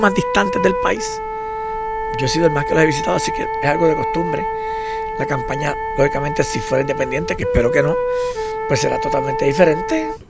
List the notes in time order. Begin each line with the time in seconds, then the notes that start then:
0.00 B4
0.94 A4
7.41 B4
8.34 A4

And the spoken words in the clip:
más distantes del país. Yo he sido el más que los he visitado, así que es algo de costumbre. La campaña, lógicamente, si fuera independiente, que espero que no, pues será totalmente diferente.